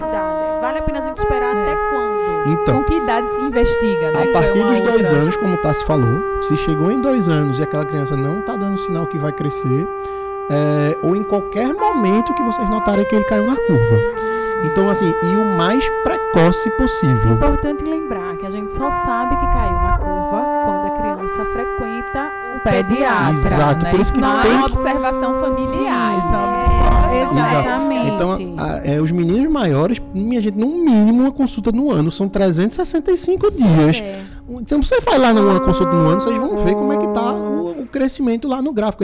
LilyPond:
\new Staff \with { instrumentName = "trombone" } { \time 4/4 \tempo 4 = 51 dis'4 gis'2 ais'4~ | ais'8 gis'8 g'2.~ | g'2 f'4 c''8 ais'8 | a'2. g'4 |
f'4 d'4 g'2~ | g'4 c'4 f'4. dis'8 | cis'1~ | cis'2 c'4 gis4 | }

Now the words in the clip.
idade? Vale a pena a gente esperar É. até quando? Então, Com que idade se investiga, né? a partir dos dois outra- anos, como o Tassi falou, se chegou em dois anos e aquela criança não está dando sinal que vai crescer, é, ou em qualquer momento que vocês notarem que ele caiu na curva. Então, assim, e o mais precoce possível. Importante lembrar que a gente só sabe que caiu na curva quando a criança frequenta o, O pediatra. Exato, né? por isso que não tem é uma que- observação familiar. Sim. isso é uma É, exatamente. Então, a- é, os meninos maiores, minha gente, no mínimo uma consulta no ano, são 365 dias. É. Então, você vai lá numa consulta no ano, vocês vão ver como é que tá o, o crescimento lá no gráfico.